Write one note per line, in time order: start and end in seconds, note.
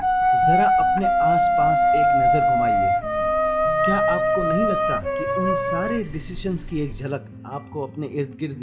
0.00 1.00 F#5
1.01 3.01 F5
3.01 5.01 D#5
5.02 6.02 C#5